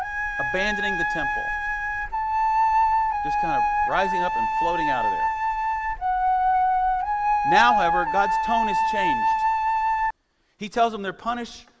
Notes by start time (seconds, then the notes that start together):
0.00 G#5
2.11 A5
3.11 G#5
3.88 A5
5.99 F#5
7.02 G#5
8.05 A5